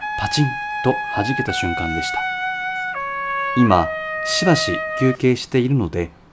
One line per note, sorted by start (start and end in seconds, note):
0.00 1.47 G#5
1.47 2.94 F#5
2.94 3.68 C#5
3.69 5.15 D#5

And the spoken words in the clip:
パチンと弾けた瞬間でした。今しばし休憩しているので